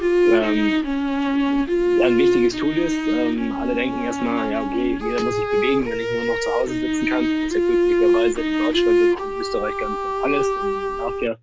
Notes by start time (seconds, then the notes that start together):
0.00 F4
0.41 D#4
0.83 C#4
1.67 F4
2.52 D#4
3.37 C#4
5.00 G#4
5.85 A#4
6.67 D#4
7.50 F4
8.37 D#4
8.73 F4
9.18 G4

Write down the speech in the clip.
ähm, ein wichtiges Tool ist. Ähm, alle denken erstmal, ja, okay, jeder muss sich bewegen, wenn ich nur noch zu Hause sitzen kann, was ja glücklicherweise in Deutschland und auch in Österreich gar nicht der Fall ist. Also man darf ja